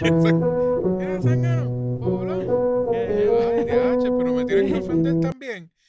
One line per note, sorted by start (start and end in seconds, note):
0.00 0.41 E3
0.41 0.81 B3
0.83 1.22 F#3
1.22 2.04 B2
2.04 2.45 F#3
2.47 2.86 B3
2.86 3.06 A#3
3.07 3.27 G#3
3.27 3.68 A#3
3.68 4.49 B3
4.49 4.68 G3
4.68 4.88 F#3
4.88 5.29 E3